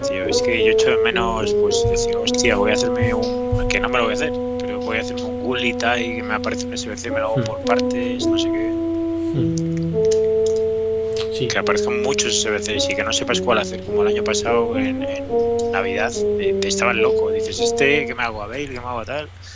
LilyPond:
\new Staff \with { instrumentName = "tuba" } { \time 4/4 \tempo 4 = 106 cis'8 b8 a4 fis8 gis8 ais4 | b1~ | b1~ | b8 cis'4 b4 e'4.~ |
e'8 e4 a2~ a8~ | a8 gis2 cis'4 fis8~ | fis8 gis4 ais8 c'8 cis'8 ais4~ | ais8 gis8 g4 a4 ais4 | }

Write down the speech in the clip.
tío. Es que yo echo de menos, pues, decir, hostia, voy a hacerme un. Que no me lo voy a hacer, pero voy a hacerme un Gully y que me aparece un SBC, me lo hago Hmm. por partes, no sé qué. Mm. Sí, Que aparezcan muchos SBCs y que no sepas cuál hacer, como el año pasado en, en Navidad. eh, Te estabas loco. Dices, este, ¿qué me hago a Bale? ¿Qué me hago a tal?